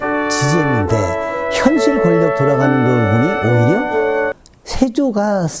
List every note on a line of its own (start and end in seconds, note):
0.00 0.84 D4
0.00 0.87 F#4
0.00 1.29 A4
0.00 0.87 D5
0.87 1.74 C#4
0.87 1.74 E4
0.87 2.60 E5
1.29 1.73 B4
1.74 2.60 A3
1.74 3.48 A4
1.74 2.59 C#5
2.59 3.00 D4
2.59 3.89 D5
2.59 4.32 F#5
3.00 3.43 C#4
3.47 3.90 B3
3.47 4.32 D4
3.90 4.32 A3
3.90 4.32 C#5